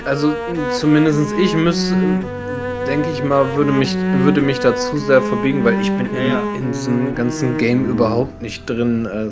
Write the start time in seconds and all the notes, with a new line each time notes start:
0.00 A#3
0.55 B3
0.81 A#3
1.10 G#3
1.67 F#3
2.22 B3
3.31 A#3
3.59 G#3
3.84 F#3
4.41 B3
4.96 G#3
5.49 G3
6.07 G#3
6.61 C#3
7.14 D#3
7.70 G#2